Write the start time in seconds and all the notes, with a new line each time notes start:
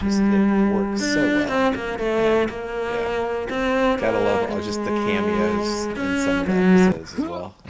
0.00 G3
0.99 D4
1.48 C4
1.75 A#3
1.98 A3
2.49 A#3
3.49 C4
3.98 A#3
4.48 G#3
5.96 C#4
6.46 F#3